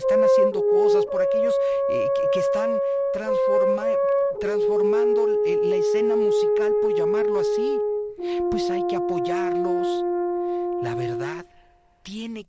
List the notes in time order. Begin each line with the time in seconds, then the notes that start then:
0.00 C5
0.51 G#4
1.07 C#5
3.25 C5
3.79 C#5
4.35 G#4
8.18 F4